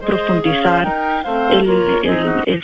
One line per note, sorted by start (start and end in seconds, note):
0.00 0.42 G#3
0.00 0.82 G#4
0.00 0.41 C5
0.00 0.42 D#5
0.43 0.82 C#4
0.43 0.62 C#5
0.43 0.82 F5
0.62 0.82 C5
0.82 1.23 D#4
0.82 1.23 A#4
0.82 1.23 G5
1.23 1.66 A3
1.23 1.64 C4
1.23 1.64 C5
1.23 1.63 F5
1.64 2.06 A#3
1.64 2.04 F4
1.64 2.03 A#4
1.64 2.05 C#5
2.03 2.45 C4
2.03 2.45 D#4
2.03 2.24 G#4
2.03 2.45 D#5
2.25 2.45 F#4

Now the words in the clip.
profundizar el, el,